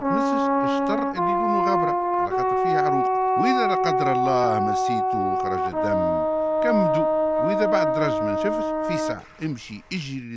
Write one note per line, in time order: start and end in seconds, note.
0.00 1.15 C#4
1.15 2.30 F4
2.30 5.72 F#4
5.72 9.18 D#4